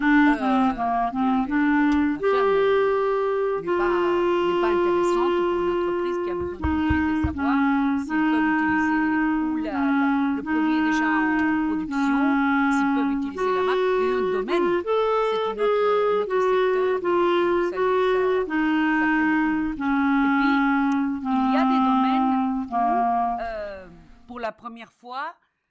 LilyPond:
\new Staff \with { instrumentName = "clarinet" } { \time 4/4 \tempo 4 = 82 d'8 c'8 ais8 c'8 d'4 g'4~ | g'4 f'2.~ | f'4 dis'4 cis'4 dis'4~ | dis'4~ dis'16 cis'4 dis'4.~ dis'16~ |
dis'16 cis'2 fis'4. f'16~ | f'16 a'4 gis'4 fis'4 f'8.~ | f'16 fis'4 dis'4.~ dis'16 cis'4~ | cis'4 c'2 ais4 | }